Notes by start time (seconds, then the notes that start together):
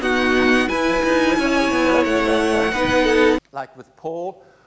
0.00 B3 D#4 F#4 F#5
0.67 E4 B4 G#5
1.05 D#4
1.38 C#4 C#5
1.71 B3
2.04 A3 F#5
2.72 B3 D#4 B4
3.03 A4